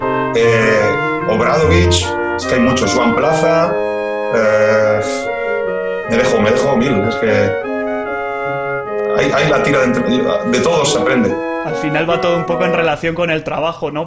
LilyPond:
<<
  \new Staff \with { instrumentName = "trumpet" } { \time 4/4 \tempo 4 = 149 c''4 d''8 dis''8 f''4 c''4~ | c''4 ais'4 dis''4 f''4 | g''4 gis''2 dis''4 | f''2 dis''2~ |
dis''4 f''4 fis''4 gis''8 fis''8 | f''2 dis''2~ | dis''2. fis''4 | gis''4 fis''4 e''4 dis''4 | }
  \new Staff \with { instrumentName = "horn" } { \time 4/4 a'4 ais'2. | a'4 f'4 c''4 ais'4~ | ais'4 c''2. | cis''2. c''4~ |
c''4 cis''2 dis''4 | cis''2 c''2~ | c''2. b'4~ | b'4 cis''4 b'8 ais'8 b'4 | }
  \new Staff \with { instrumentName = "trombone" } { \time 4/4 dis'4 f'2.~ | f'8 dis'8 d'4 g'4 f'4 | dis'2. gis'4~ | gis'4 ais'2 gis'4~ |
gis'2 ais'4 gis'4~ | gis'1~ | gis'2. fis'4 | e'4 cis'4 fis'2 | }
  \new Staff \with { instrumentName = "tuba" } { \time 4/4 c4 ais,8 c8 d8 dis8 f4 | f,4 ais4 c'4 d'4 | dis'4 gis2. | cis'8 c'8 ais8 gis8 fis4 gis4~ |
gis4 cis'4 c'8 ais8 c'4 | cis'4 cis4 gis2~ | gis2. dis'4 | e'4 ais4 fis4 b4 | }
>>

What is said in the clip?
eh, Obradovic, es que hay muchos, Juan Plaza, eh, me dejo, me dejo mil, es que hay, la tira de, de todos se aprende. Al final va todo un poco en relación con el trabajo, ¿no?